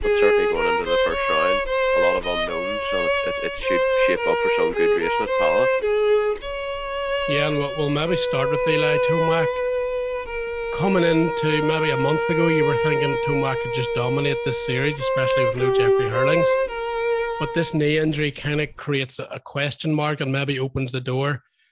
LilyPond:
\new Staff \with { instrumentName = "violin" } { \time 4/4 \tempo 4 = 108 gis'4 ais'8 c''8 cis''4 c''4 | dis''8 cis''2 c''4 ais'8~ | ais'8 gis'8 ais'8 c''4 gis'4 cis''8~ | cis''2~ cis''8 b'4.~ |
b'2~ b'8 ais'4.~ | ais'1~ | ais'2. c''4 | g'4 c''4 ais'2 | }